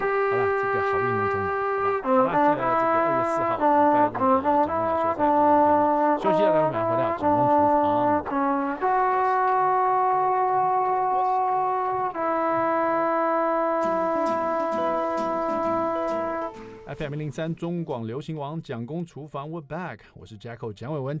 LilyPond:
\new Staff \with { instrumentName = "trombone" } { \time 4/4 \tempo 4 = 116 g'1 | c'8 d'8 e'2 d'4 | c'8 d'8 e'4 d'2 | dis'4 e'4 d'2 |
cis'4 fis'2.~ | fis'2.~ fis'8 e'8~ | e'1~ | e'1 | }